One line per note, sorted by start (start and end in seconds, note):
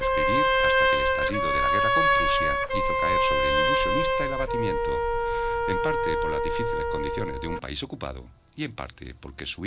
0.00 1.32 C5
1.32 2.66 C#5
2.69 4.47 C5
4.47 7.59 A#4